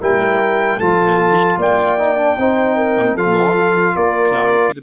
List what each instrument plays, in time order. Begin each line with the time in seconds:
0.00 tuba G3, trombone E4, horn A#4, trumpet G5
0.77 tuba F3, trombone F4, horn A4, trumpet A5
1.56 tuba A#3, horn D5, trumpet G5
1.98 trombone D#4
2.16 trombone D4
2.37 tuba C4, trombone D#4, horn C5
2.76 horn A#4
3.14 tuba F3, trombone F4, horn A4, trumpet F5
3.95 tuba A#3, horn A#4, trumpet D5